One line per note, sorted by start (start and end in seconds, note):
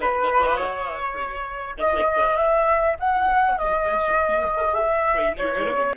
0.00 0.56 B4
0.56 1.75 C#5
1.78 2.36 D#5
2.36 2.96 E5
2.99 3.58 F#5
3.58 4.74 D#5
4.74 5.34 E5
5.38 5.93 C#5